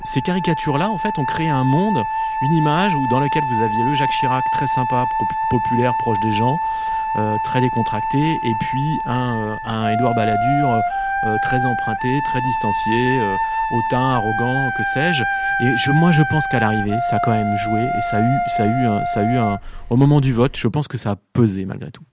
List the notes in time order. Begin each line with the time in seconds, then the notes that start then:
0.00 A5
9.80 F5
10.89 G5
11.98 A5
14.13 G5
16.88 F5